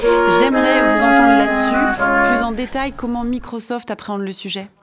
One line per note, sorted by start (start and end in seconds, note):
0.00 0.49 A#3
0.00 0.50 F4
0.00 0.52 A#4
0.00 0.50 C#5
0.49 0.96 C4
0.49 0.97 D#4
0.49 1.72 G#4
0.49 0.99 D#5
0.96 1.44 C#4
0.96 1.45 C#4
0.96 1.45 F5
1.45 1.94 G#3
1.45 1.94 C4
1.45 1.94 D#5
1.72 1.97 F#4
1.94 2.44 C#3
1.94 2.43 G#3
1.94 2.47 F4
1.94 2.46 C#5